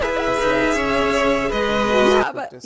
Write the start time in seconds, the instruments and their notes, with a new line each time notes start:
0.00 cello E4, viola G#4, violin B4 E5
0.40 cello D#4
0.74 cello C#4, violin C#5
1.48 cello G#3, violin B4 D#5
1.90 viola F#4